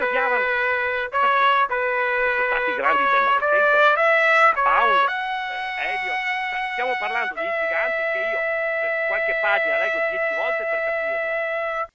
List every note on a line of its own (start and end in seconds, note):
0.00 1.11 B4
1.12 1.68 C#5
1.69 2.82 B4
2.83 3.39 C#5
3.40 3.96 D5
3.96 4.53 E5
4.55 5.07 C#5
5.07 7.34 F#5
7.36 11.88 E5